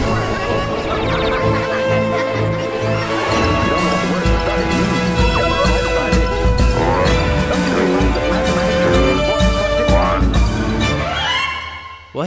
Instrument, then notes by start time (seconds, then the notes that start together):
violin
0.01 C#5
1.02 C5
3.05 C#5
4.06 B4
8.15 C5
9.16 D5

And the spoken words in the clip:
class. You don't is an important subject? Well,